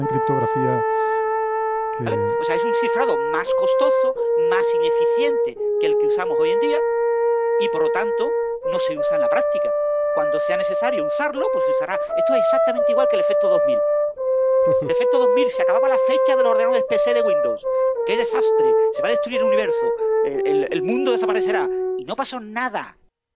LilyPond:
\new Staff \with { instrumentName = "horn" } { \time 4/4 \tempo 4 = 87 a'2. ais'4~ | ais'4 c''4 ais'2 | gis'4 ais'2.~ | ais'8 c''8 d''2.~ |
d''8 c''8. d''16 e''4 d''4.~ | d''8 c''4 b'4 c''4.~ | c''8 d''4 c''8 ais'8 a'4 d''8 | c''8 ais'8 a'8 g'8 fis'2 | }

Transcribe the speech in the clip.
en criptografía. O sea, es un cifrado más costoso, más ineficiente que el que usamos hoy en día y, por lo tanto, no se usa en la práctica. Cuando sea necesario usarlo, pues se usará. Esto es exactamente igual que el efecto 2000. El efecto 2000 se acababa la fecha de los ordenadores PC de Windows. ¡Qué desastre! Se va a destruir el universo. El, mundo desaparecerá. Y no pasó nada.